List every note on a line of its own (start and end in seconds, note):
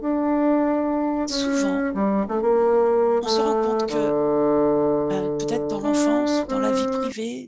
0.00 1.28 D4
1.28 1.93 C#4
1.94 2.26 G3
2.28 2.41 A3
2.41 3.22 A#3
3.23 3.88 A3
3.88 5.81 D3
5.81 6.45 D4
6.47 7.11 C4